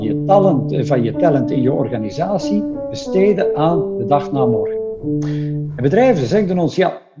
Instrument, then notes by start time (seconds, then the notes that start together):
tuba
0.00 D3
1.13 D4
1.75 C#4
2.40 D4
2.74 C#4
3.05 B3
3.37 A3
3.70 G3
4.34 A3
5.02 D3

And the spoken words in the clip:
je, talent, eh, van je talent in je organisatie besteden aan de dag na morgen. En bedrijven zeggen ons, ja,